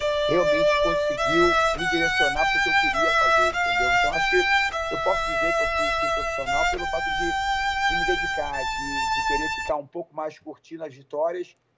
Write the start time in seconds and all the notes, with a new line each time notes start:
0.00 D5
1.17 E5
1.78 F#5
2.35 G5
2.93 E5
3.53 F5
4.12 G5
4.72 E5
6.46 F5
6.78 G5
8.52 A5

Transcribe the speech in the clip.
realmente conseguiu me direcionar para o que eu queria fazer, entendeu? Então, acho que eu posso dizer que eu fui, sim, profissional pelo fato de, de me dedicar, de, de querer ficar um pouco mais curtindo as vitórias